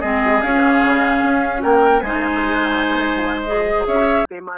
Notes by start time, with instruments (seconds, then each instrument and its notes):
0.00 bassoon G#3, clarinet C4, oboe G#4, flute D#5
0.41 clarinet C#4, bassoon C#4, flute F5
0.83 bassoon C#3
1.22 bassoon C#4
1.62 bassoon A#3, oboe A#4, flute G5
2.00 bassoon G#3, clarinet D#4, oboe C5, flute G#5
3.44 clarinet G#4, flute D#5
3.86 bassoon C#4, oboe C#5, flute E5